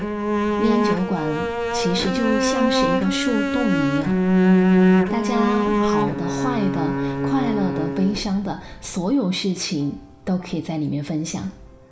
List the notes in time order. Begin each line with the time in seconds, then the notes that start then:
0.00 G#3
0.97 A#3
2.05 C4
3.02 C#4
4.04 F#3
5.07 G#3
6.09 C#3